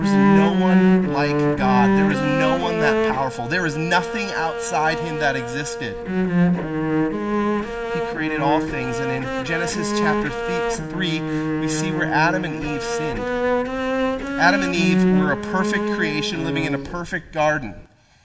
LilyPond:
\new Staff \with { instrumentName = "cello" } { \time 4/4 \tempo 4 = 114 g4 fis4 d4 g4 | c'4 a4 ais2~ | ais2.~ ais8 fis8 | f8 dis4 gis4 ais4 dis8~ |
dis8 ais4 c'8 ais8 gis4 ais8~ | ais8 dis2.~ dis8 | ais4 b4 c'4 cis'4 | fis4 gis2 cis4 | }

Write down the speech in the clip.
was no one like God. There was no one that powerful. There was nothing outside him that existed. He created all things. And in Genesis chapter 3, we see where Adam and Eve sinned. Adam and Eve were a perfect creation living in a perfect garden.